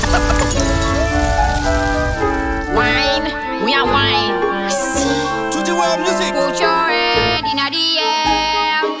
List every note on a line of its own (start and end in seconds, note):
0.00 0.55 B3
0.00 0.54 D4
0.00 0.54 G#4
0.00 0.53 D5
0.54 1.08 C#4
0.54 1.07 E4
0.54 1.59 A4
0.54 1.07 E5
1.08 1.60 D4
1.08 2.12 D4
1.08 1.61 F#5
1.60 2.14 B3
1.60 2.13 G4
1.60 2.64 G5
2.12 2.65 C#4
2.12 2.65 E4
2.12 3.71 A4
2.64 3.44 D4
2.64 2.91 F#5
2.92 3.19 G5
3.21 4.25 A5
3.44 3.70 C4
3.44 3.69 E4
3.69 3.97 A#3
3.69 4.74 F4
3.69 4.75 D5
3.97 4.23 A3
4.25 4.50 A#3
4.25 5.83 G5
4.50 4.76 G3
4.75 5.02 C4
4.75 5.03 E4
4.75 6.86 C5
5.02 5.28 A#3
5.02 5.28 D4
5.28 5.54 A3
5.28 5.81 E4
5.54 5.81 G3
5.82 6.07 F3
5.82 7.37 F4
5.82 6.87 A5
6.07 6.33 G3
6.37 6.86 F3
6.86 7.37 A#3
6.86 7.37 D5
6.86 7.37 F5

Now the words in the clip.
Wine, we are wine. World music. Put your hand in the air.